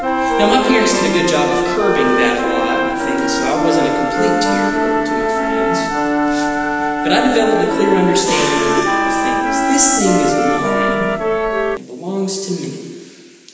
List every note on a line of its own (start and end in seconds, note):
0.00 0.28 C4
0.00 0.60 E4
0.00 1.48 C5
0.00 0.61 G5
0.28 0.58 A#3
0.58 0.88 A3
0.58 2.38 F4
0.58 1.79 A5
0.89 1.19 G3
1.20 1.79 F3
1.48 1.63 D5
1.64 1.77 E5
1.77 2.36 A#3
1.77 2.36 D5
1.77 3.51 G5
2.36 2.95 C4
2.36 4.10 E4
2.36 2.96 C5
2.96 3.53 C#4
2.96 3.55 A#4
3.51 4.12 D4
3.51 8.25 A4
3.51 4.69 F5
4.10 4.43 F3
4.10 5.27 D4
4.43 4.72 G3
4.71 5.92 A3
4.71 5.88 E5
5.32 5.89 C#4
5.88 7.05 D3
5.88 7.65 D4
5.88 7.35 F#5
7.05 7.64 D4
7.36 7.65 G5
7.66 8.24 C#4
7.66 8.25 E4
7.66 8.84 A5
8.24 8.53 B3
8.24 8.83 F4
8.24 9.44 D5
8.54 8.83 A3
8.83 9.41 G#3
8.83 10.00 E4
8.83 10.00 G5
9.41 10.00 C#4
9.41 10.32 E5
10.00 10.61 D4
10.00 10.32 F4
10.00 10.59 F5
10.32 10.60 A4
10.32 11.19 D5
10.60 11.17 G3
10.60 11.19 A#4
10.60 11.77 E5
11.17 11.76 A3
11.17 11.50 A4
11.17 11.77 C#5
11.51 11.77 G4